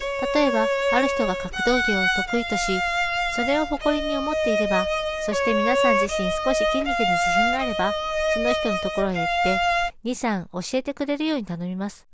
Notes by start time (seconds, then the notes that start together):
0.00 C#5
1.52 F#5
2.27 F5
3.80 D#5
5.32 C#5
6.08 D#5
6.85 F5
7.58 D#5
9.14 F5